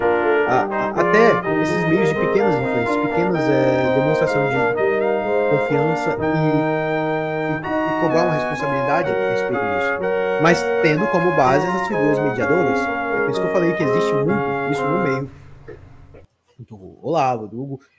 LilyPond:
<<
  \new Staff \with { instrumentName = "trumpet" } { \time 4/4 \tempo 4 = 126 ais'4. c''8 d''4 dis''4~ | dis''4 f''2 g''4~ | g''4 f''4 dis''8 f''4.~ | f''4 g''2. |
ais''4 gis''2 fis''4 | f''4 fis''2 gis''4 | ais''4 gis''8 fis''8 f''2 | dis''2 f''2 | }
  \new Staff \with { instrumentName = "horn" } { \time 4/4 f'4 g'4 gis'4 g'8 gis'8 | ais'1 | c''4. ais'4. c''4 | ais'1 |
dis''2 cis''2~ | cis''1~ | cis''4 c''4 gis'4 ais'4~ | ais'4 gis'2. | }
  \new Staff \with { instrumentName = "trombone" } { \time 4/4 d'4. dis'8 f'4 dis'4 | ais8 c'8 d'8 dis'8 f'8 d'8 dis'4~ | dis'4. d'8 dis'2 | d'4 dis'2. |
fis'2 f'4 ais'4 | gis'4 ais'2 f'4 | fis'8 f'8 dis'4 cis'2~ | cis'4 c'4 cis'4 c'4 | }
  \new Staff \with { instrumentName = "tuba" } { \time 4/4 ais8 a8 g4 f4 dis8 f8 | g8 gis8 ais8 c'8 d'8 ais8 dis'8 d'8 | c'8 ais8 gis8 ais8 g4 gis4 | ais4 dis2. |
dis'4 b4 cis'4 fis4 | cis'4 fis4 ais4 cis'4 | fis4 gis4 cis'8 c'8 ais8 gis8 | fis4 gis4 cis2 | }
>>